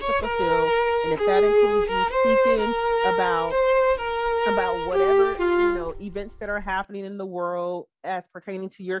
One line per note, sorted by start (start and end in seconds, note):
0.00 0.22 C#5
0.22 1.16 A#4
1.18 1.87 G#4
1.87 2.11 A#4
2.11 2.57 C5
2.57 3.50 A#4
3.50 3.97 C5
3.97 4.91 A#4
4.91 5.38 G4
5.38 5.85 F4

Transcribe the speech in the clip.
to fulfill. And if that includes you speaking about about whatever you know events that are happening in the world as pertaining to your